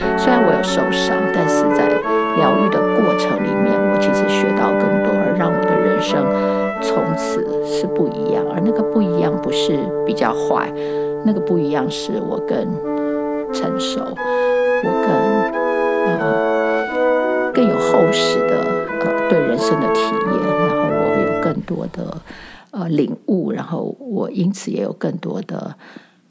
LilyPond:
<<
  \new Staff \with { instrumentName = "trumpet" } { \time 4/4 \tempo 4 = 89 fis'4 a'4. b'8 cis''4 | d''4 b'2. | a'4 e''2 fis''4~ | fis''1~ |
fis''1~ | fis''4 gis''4 a''4 gis''4 | fis''2 e''2 | b'4 cis''4 d''4 e''4 | }
  \new Staff \with { instrumentName = "horn" } { \time 4/4 cis'4 fis'4. gis'8 a'4~ | a'4 g'2. | a'4 b'4 a'2~ | a'1~ |
a'1~ | a'4 b'4 a'4 gis'4 | cis''4 b'8 fis'8 gis'2 | b'4 a'2. | }
  \new Staff \with { instrumentName = "horn" } { \time 4/4 a4 cis'4 d'4 e'4 | d'1~ | d'2 cis'4 d'4~ | d'1~ |
d'1~ | d'2 e'2~ | e'4 dis'4 b2 | e'2 d'2 | }
  \new Staff \with { instrumentName = "bassoon" } { \time 4/4 fis2 d4 a8 g8 | fis4 g2. | fis4 g4 a4 d4~ | d1~ |
d2. d'4 | c'4 b4 c'4 b4 | a4 b4 e2 | gis4 a4 fis8 d8 a,4 | }
>>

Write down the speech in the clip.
虽然我有受伤，但是在疗愈的过程里面，我其实学到更多，而让我的人生从此是不一样。而那个不一样不是比较坏，那个不一样是我更成熟，我更啊。更有厚实的呃对人生的体验，然后我有更多的呃领悟，然后我因此也有更多的